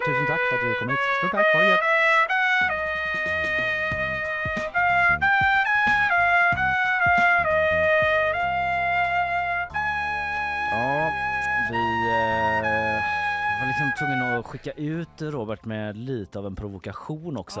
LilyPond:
\new Staff \with { instrumentName = "trumpet" } { \time 4/4 \tempo 4 = 133 b'2 cis''4 dis''4 | e''4 fis''4 dis''2~ | dis''2~ dis''8 f''4 g''8~ | g''8 gis''4 f''4 fis''4 f''8~ |
f''8 dis''2 f''4.~ | f''4. gis''2~ gis''8~ | gis''2 ais''2 | gis''2. fis''4 | }